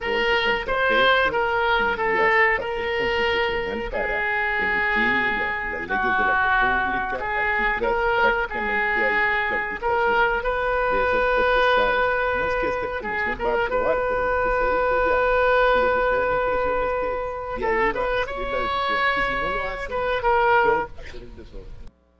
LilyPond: \new Staff \with { instrumentName = "oboe" } { \time 4/4 \tempo 4 = 92 ais'4 c''4 ais'4 a'4 | ais'2 gis'2~ | gis'4 fis'2 gis'4 | ais'4 gis'2 ais'4 |
b'1 | gis'8 ais'8 b'2.~ | b'2. a'8 b'8 | cis''2~ cis''8 b'8 ais'4 | }